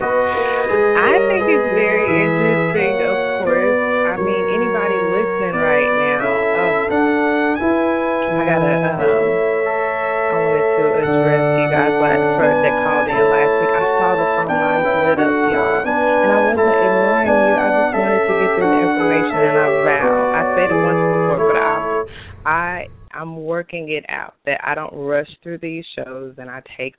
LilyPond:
<<
  \new Staff \with { instrumentName = "trumpet" } { \time 4/4 \tempo 4 = 87 dis''2. e''4 | fis''4 d''4 cis''2 | d''4 e''4 fis''4 gis''4~ | gis''4 e''2. |
fis''2 gis''4 a''4~ | a''4 g''4 fis''4 gis''4 | a''4 gis''8 fis''8 e''4 fis''4 | e''4 d''2 cis''4 | }
  \new Staff \with { instrumentName = "horn" } { \time 4/4 b'4. cis''8 b'2 | cis''4 b'4 ais'2 | b'4 a'2 b'4~ | b'4 cis''2. |
d''4 a'4 b'4 cis''4~ | cis''4 b'4 a'4 b'4 | cis''4 d''4 a'4. b'8 | cis''4 b'8 cis''8 b'4 a'4 | }
  \new Staff \with { instrumentName = "trombone" } { \time 4/4 fis'4 gis'8 ais'8 gis'2 | fis'1~ | fis'4 e'4 d'4 e'4~ | e'2 a'2~ |
a'4 d'2 e'4 | fis'8 e'8 d'8 e'8 fis'8 e'8 d'4 | e'4 d'4 a'8 g'8 fis'8 gis'8 | a'8 g'8 fis'4 gis'4 e'4 | }
  \new Staff \with { instrumentName = "tuba" } { \time 4/4 b8 ais8 gis8 g8 gis8 fis8 e4 | ais4 b4 fis2 | b4 cis'4 d'4 e'4 | e4 a2. |
d4 d'8 cis'8 b4 a4~ | a4 b8 cis'8 d'8 cis'8 b4 | a4 b4 cis'4 d'4 | a4 b4 e4 a4 | }
>>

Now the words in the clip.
i think it's very interesting of course i mean anybody listening right now oh i gotta um I wanted to address you guys for that called in last week. I saw the phone lines lit up, y'all, and I wasn't ignoring you. I just wanted to get through the information, and I vow. I said it once before, but I, I, I'm working it out that I don't rush through these shows, and I take